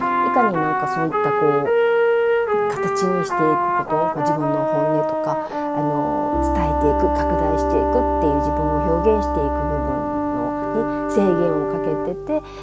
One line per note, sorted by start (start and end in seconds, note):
0.00 0.53 F4
0.54 1.09 F#4
1.12 1.65 G#4
1.65 2.47 A#4
2.47 2.74 G#4
2.75 3.30 G4
3.30 3.85 F4
3.88 4.16 D#4
4.16 4.39 D4
4.39 5.49 D#4
5.51 12.11 D4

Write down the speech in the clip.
いかになんかそういったこう形にしていくこと自分の本音とかあの伝えていく拡大していくっていう自分を表現していく部分のに制限をかけてて